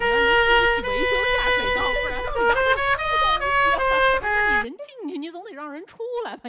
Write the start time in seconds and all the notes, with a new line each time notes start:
0.00 A#4
0.82 B4
2.35 A#4
2.54 C5
2.76 C#5
2.98 D#5
3.39 C#5
3.78 C5
4.22 G#4